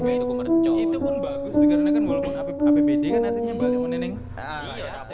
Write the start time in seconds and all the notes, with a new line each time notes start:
0.00 B3
0.47 E4
1.00 C#4
1.53 D4
2.07 C#4
2.58 D4
3.09 A#3
3.59 B3